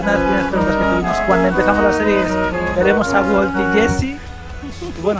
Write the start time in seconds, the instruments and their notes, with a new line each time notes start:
0.00 bassoon F3, clarinet C#4, oboe B4, flute G#5
0.49 bassoon G3, clarinet D#4, oboe A#4, flute D#5
0.78 clarinet C#4
0.99 bassoon G#3, clarinet B3, oboe G#4, flute E5
1.27 bassoon A#3, clarinet C#4
1.49 bassoon B3, clarinet D#4, oboe F#4, flute D#5
1.76 bassoon A#3
2.01 bassoon G#3, oboe B4
2.27 bassoon F#3, oboe A#4
2.49 bassoon F3, clarinet G#3, oboe G#4, flute C#5
2.78 bassoon D#3, oboe F#4, flute B4
3.00 bassoon C#3, clarinet C#4, oboe F4, flute A#4
3.26 flute B4
3.52 bassoon F#3, oboe F#4, flute A#4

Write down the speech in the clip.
una de las primeras preguntas que tuvimos cuando empezamos la serie es, ¿veremos a Walt y Jesse? Y bueno,